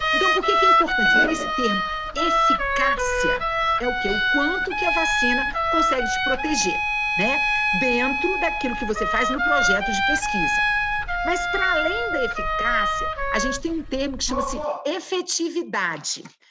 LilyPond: \new Staff \with { instrumentName = "oboe" } { \time 4/4 \tempo 4 = 141 dis''4 e''4 fis''4 dis''4~ | dis''4 e''4 cis''4 b'4 | e''4 fis''2 gis''4~ | gis''4 e''4 fis''4 gis''4~ |
gis''1~ | gis''4 dis''4 f''4 g''4 | gis''2 f''2~ | f''4 dis''2 cis''4 | }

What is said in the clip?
Então, por que, que é importante? Então, esse termo eficácia é o quê? O quanto que a vacina consegue te proteger, né? Dentro daquilo que você faz no projeto de pesquisa. Mas, para além da eficácia, a gente tem um termo que chama-se efetividade.